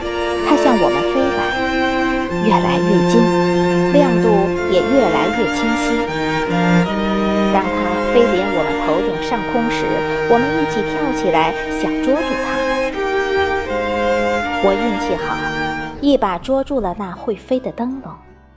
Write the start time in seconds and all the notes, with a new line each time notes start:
0.00 A#3 F4 D5 A#5
0.39 A3
0.75 A#3
1.15 G5
1.51 C4 E4 C5
2.29 F3 F4 A5
4.55 A3 F5
4.95 D#4
5.33 A#3 D4 A#4
6.06 D#3 D#4 G5
6.46 F3 D4 F5
6.84 G3 D#4 D#5
7.60 G#3 C5 F5
8.36 A#3 D4 A#4
9.11 D#3 D#4 G5
11.41 D#4
12.14 C4 C5 G#5
12.92 A#3 G4 G5
13.65 G#3 C5 F5
14.42 A#3 D4 A#4
15.19 D#3 A#3 G5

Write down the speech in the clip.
它向我们飞来，越来越近，亮度也越来越清晰。当它飞临我们头顶上空时，我们一起跳起来，想捉住它。我运气好，一把捉住了那会飞的灯笼，